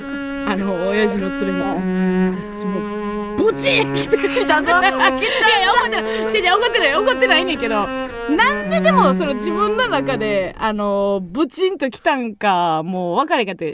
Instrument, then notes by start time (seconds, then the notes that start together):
cello
0.00 C#4
0.60 A#3
1.19 C#4
1.76 F#3
2.33 G#3
3.51 C#3
4.06 C#4
4.67 C4
5.23 A#3
5.79 A3
6.36 A#3
6.93 C4
7.56 C#4
7.83 C4
8.09 A#3
8.40 G#3
8.64 F#3
9.25 G#3
9.84 C#3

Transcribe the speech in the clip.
あの親父の連れに。もうブチン来て来たぞ。いやいや怒ってない。違う違う怒ってない。怒ってないねんけど。なんででもその自分の中であのブチンと来たんかもう分かれんかって。